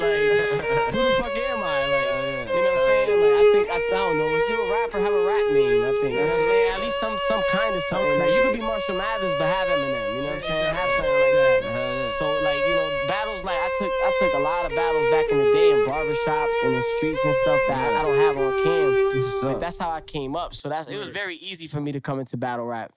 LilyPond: \new Staff \with { instrumentName = "violin" } { \time 4/4 \tempo 4 = 98 gis'4 ais'8 c''8 cis''2 | c''4 gis'4 ais'2 | gis'2 ais'4 cis''4~ | cis''4 c''4 cis''2~ |
cis''4 dis''8 cis''8 c''4 cis''4~ | cis''2 c''2 | ais'4 gis'4 ais'2 | c''4 ais'8 gis'8 g'2 | }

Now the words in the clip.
Like who the fuck am I? Like Hell yeah. you know what I'm Hell saying? yeah. Like I think I, I don't know. If you a rapper, have a rap name. I think you know what I'm saying. At Yeah. least some some kind of something. Like you could be. Marshall Mathers, but have Eminem. You know what I'm Yeah, saying? Have something like Exactly. that. Hell yeah. So like you know battles like I took I took a lot of battles back in the day in barbershops and in streets and stuff that Yeah. I, I don't have on cam. what's But up. that's how I came up. So that's it was very easy for me to come into battle rap.